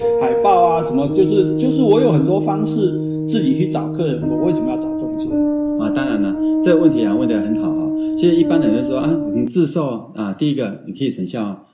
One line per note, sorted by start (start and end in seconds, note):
0.00 1.05 A#3
1.05 4.21 D#3
4.22 5.27 D#4
5.30 6.32 D4
6.32 8.41 D#4
8.41 9.46 D4